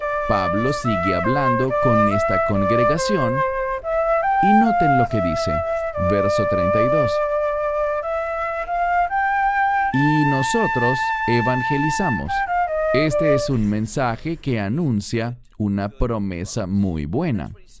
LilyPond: \new Staff \with { instrumentName = "flute" } { \time 4/4 \tempo 4 = 142 d''2 e''4 c''4 | d''4 e''4 d''4 c''4~ | c''4 e''4 g''4 f''4 | e''2 d''2~ |
d''2. e''4~ | e''8 f''4 g''2 a''8~ | a''1~ | a''4 g''8 f''8 dis''4 d''4 | }